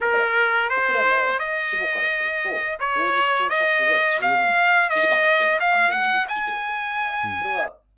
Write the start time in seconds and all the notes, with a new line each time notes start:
0.01 A#4
0.69 C5
1.39 D#5
2.79 C#5
3.49 D#5
4.21 F5
4.89 D#5
5.59 F5
5.91 F#5
6.28 G#5